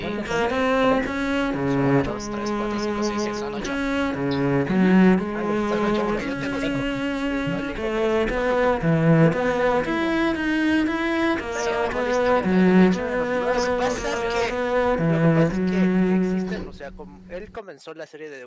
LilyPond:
\new Staff \with { instrumentName = "cello" } { \time 4/4 \tempo 4 = 116 gis8 ais8 c'4 cis'4 cis4 | gis2. cis'4 | cis4 fis4 gis2 | cis'2. a4 |
b4 e4 b4 e'4 | dis'4 e'4 ais4 b4 | fis4 b2 ais4 | b4 e4 fis2 | }